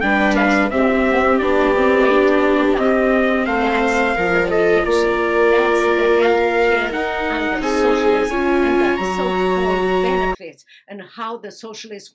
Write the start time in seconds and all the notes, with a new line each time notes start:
0.00 G3 D4 B4 G5
0.35 F5
0.70 C4 G4 E5
1.38 B3 D4 D5
1.75 C4
2.09 D4
2.77 C4 D#5
3.45 A3 C5 F5
4.15 F3 F4 A#4
4.48 A4 D#5
4.84 A#3 A#4 D5
6.21 F5
6.91 D#4 F#5
7.60 C4 G#4 G#5
8.29 C#4 F4 C#5
8.96 F#3 F#4 A#5